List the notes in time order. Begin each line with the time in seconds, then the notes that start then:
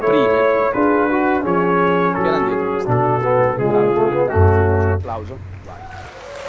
0.00 A3 E4 C#5
0.72 D4 F4 G#4 B4
1.08 F#4
1.41 F3 C#4 G#4 C#5
2.14 F#3 F#4 A4
2.50 G#4
2.85 B2 D4 A4
3.22 B3
3.57 C#3 G#3 F4 G#4
3.93 A3
4.11 B3
4.28 F#2 A3 C#4 F#4